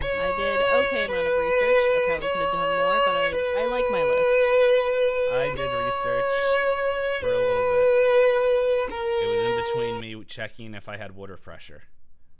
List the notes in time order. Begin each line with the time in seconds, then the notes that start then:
0.01 C#5
1.08 B4
2.21 C#5
3.32 B4
5.57 C#5
7.22 B4
8.90 A#4